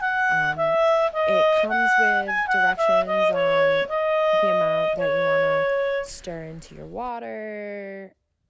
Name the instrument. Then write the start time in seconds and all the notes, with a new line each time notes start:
clarinet
0.00 F#5
0.56 E5
1.12 D#5
1.68 F#5
2.26 G#5
2.47 F#5
2.76 E5
3.06 D#5
3.33 C#5
3.88 D#5
4.97 C#5